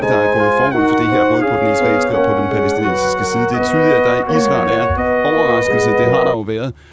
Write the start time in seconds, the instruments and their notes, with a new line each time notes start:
0.00 tuba G#3, trombone D#4, horn C5, trumpet G#5
0.38 trombone F4
0.71 tuba D#4, trombone F#4, horn A#4, trumpet F#5
1.08 horn C5
1.40 tuba C#4, trombone G#4, horn C#5, trumpet F5
1.79 tuba B3
2.10 tuba A#3, trombone C#4, trumpet F#5
2.49 tuba G#3
2.83 tuba F#3, trombone F#4, horn B4
3.19 horn A#4
3.52 tuba B3, horn B4, trumpet D#5
4.26 tuba A#3, horn C#5, trumpet C#5
4.96 tuba B3, horn B4, trumpet D#5
5.31 tuba A#3
5.67 tuba G#3, trombone B3
6.03 tuba F#3, horn A#4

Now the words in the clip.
det, der er gået forud for det her, både på den israelske og på den palæstinensiske side. Det er tydeligt, at der i Israel er overraskelse. Det har der jo været,